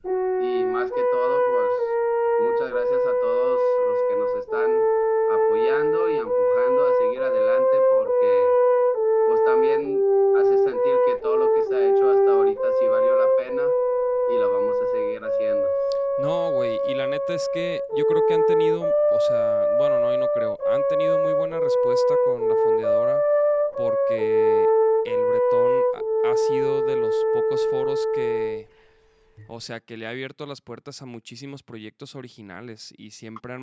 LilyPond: \new Staff \with { instrumentName = "horn" } { \time 4/4 \tempo 4 = 67 fis'4 b'4 ais'4 b'4~ | b'4 a'2 b'4 | c''4 b'4 a'4 g'4 | b'8 a'8 g'4 c''4 b'4~ |
b'4 cis''2. | a'4 d''2 cis''4 | b'4 a'8 d''4 cis''8 a'4 | b'4 a'2. | }